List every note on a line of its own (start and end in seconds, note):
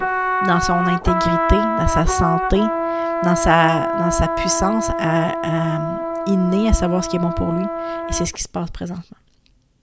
0.00 1.02 F#4
1.06 2.06 E4
2.06 2.53 F#4
2.53 8.30 E4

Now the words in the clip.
dans son intégrité, dans sa santé, dans sa, dans sa puissance à, inné à savoir ce qui est bon pour lui. Et c'est ce qui se passe présentement.